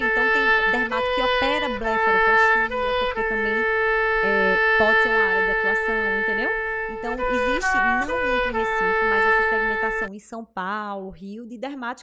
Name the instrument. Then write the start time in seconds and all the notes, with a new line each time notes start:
oboe
0.00 A4
0.90 B4
1.83 A4
2.69 B4
3.14 A4
7.17 B4
7.60 F#4
8.08 B4
8.52 A4